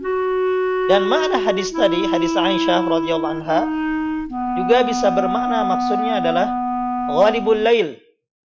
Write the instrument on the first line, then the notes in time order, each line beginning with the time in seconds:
clarinet
0.00 F#4
1.71 E4
3.43 D#4
4.27 B3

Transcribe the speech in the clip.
Dan makna hadis tadi, hadis Aisyah radhiyallahu anha juga bisa bermakna maksudnya adalah ghalibul lail,